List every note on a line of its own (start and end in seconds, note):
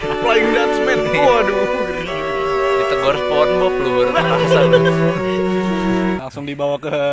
0.00 1.03 D4
0.00 2.07 F#4
0.00 1.04 A4
0.00 2.05 D5
1.03 2.02 B3
1.03 2.06 B4
2.02 3.06 A#3
2.02 3.09 G4
2.02 3.09 C#5
2.02 3.09 E5
3.09 4.16 B3
3.09 4.13 F#4
3.09 5.17 B4
3.09 3.60 D5
3.60 6.19 C#5
4.15 5.15 E3
4.15 5.18 G4
5.15 6.19 F#3
5.15 5.69 F#4
5.15 6.19 A#4
5.69 6.19 E4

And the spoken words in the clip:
flying dutchman. Waduh ngeri ngeri. Ditegor SpongeBob lu baru terasa lu, langsung dibawa ke